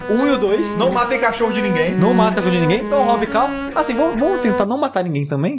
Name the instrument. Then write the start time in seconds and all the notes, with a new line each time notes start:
cello
0.00 B3
0.46 G#3
0.94 A#3
1.40 B3
1.86 F#3
2.33 B3
2.79 G#3
3.26 C#4
3.71 A#3
4.19 B3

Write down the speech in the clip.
um e o dois. Não matem cachorro de ninguém. Não mata cachorro de ninguém, não roube carro. Assim, vamos, vamos tentar não matar ninguém também.